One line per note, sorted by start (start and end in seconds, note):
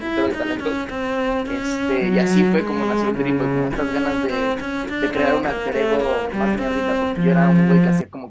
0.00 0.29 E4
0.34 0.59 D#4
0.59 0.88 C#4
0.89 1.46 C4
1.46 2.01 C#4
2.01 2.58 F#3
2.58 3.14 G#3
3.14 3.71 C#3
3.76 4.29 C#4
4.29 4.58 C4
4.59 4.88 C#4
4.88 5.14 D4
5.14 5.42 C4
5.46 5.72 A#3
5.72 6.00 A3
6.00 6.28 A#3
6.32 6.58 G3
6.58 7.15 C4
7.16 8.01 F3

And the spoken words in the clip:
putero de talentos. Este, y así fue como nació el Dream Boy, como estas ganas de, de crear un alter ego más mierdita, porque yo era un güey que hacía como